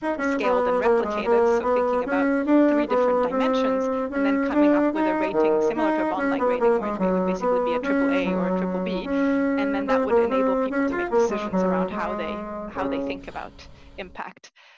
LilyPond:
\new Staff \with { instrumentName = "bassoon" } { \time 4/4 \tempo 4 = 146 dis'8 cis'8 b4 ais8 gis8 ais4 | b4 cis'4 d'4 b4 | c'2 cis'4 d'4 | dis'4 dis4 dis'4 cis'8 b8 |
ais8 gis8 fis4 b4 cis'4 | fis2 cis'2 | c'8 ais8 c'4 cis'8 f'8 ais8 gis8 | fis4 gis2 cis4 | }